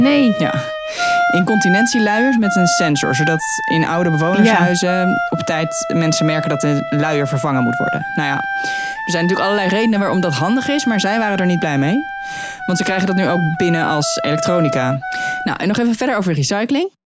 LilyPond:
\new Staff \with { instrumentName = "clarinet" } { \time 4/4 \tempo 4 = 124 dis''2 f''4 g''4 | gis''4 f''4 g''4 a''4 | g''2 f''4 e''4~ | e''2.~ e''8 f''8~ |
f''8 g''2 a''4.~ | a''8 g''2.~ g''8~ | g''2 fis''4 g''4 | fis''4 e''2 fis''4 | }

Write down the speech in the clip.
Nee. Ja, incontinentieluiers met een sensor, zodat in oude bewonershuizen op tijd mensen merken dat de luier vervangen moet worden. Nou ja, er zijn natuurlijk allerlei redenen waarom dat handig is, maar zij waren er niet blij mee. Want ze krijgen dat nu ook binnen als elektronica. Nou, en nog even verder over recycling.